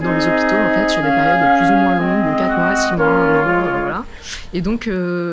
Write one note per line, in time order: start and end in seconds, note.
0.00 0.98 C4
0.00 0.99 D#4
0.00 2.46 G#4
0.00 1.01 D#5
0.99 1.96 C#4
0.99 1.97 C#4
0.99 1.99 F5
1.96 2.95 G#3
1.96 2.94 C4
1.96 2.97 D#5
2.48 2.97 F#4
2.96 3.44 A#3
2.96 3.44 C#4
2.96 3.96 F4
2.96 3.95 C#5
3.44 3.93 G#3
3.44 3.93 F4